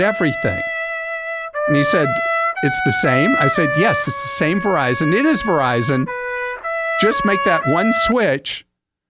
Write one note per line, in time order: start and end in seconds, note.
0.00 1.53 E5
1.53 2.02 D5
2.02 2.53 E5
2.55 3.04 F#5
3.04 3.54 E5
3.54 4.04 D5
4.05 6.06 C#5
6.06 6.57 B4
6.63 7.10 E5
7.10 7.61 C#5
7.62 8.12 E5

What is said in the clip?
everything. And he said, It's the same? I said, Yes, it's the same Verizon. It is Verizon. Just make that one switch